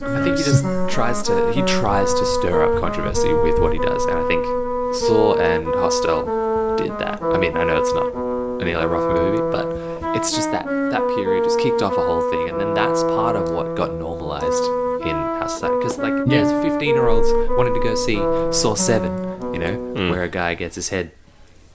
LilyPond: \new Staff \with { instrumentName = "bassoon" } { \time 4/4 \tempo 4 = 96 cis'4 fis8 gis8 ais8 fis8 b4 | ais8 gis8 ais4 b2 | ais4 b4 a4 gis8 e8 | b4 b,4 e2 |
e'8 dis'8 cis'8 b8 ais4 b4 | e2. b4 | e'4 b8 cis'8 d'4 ais4 | b4 e4 fis4 b,4 | }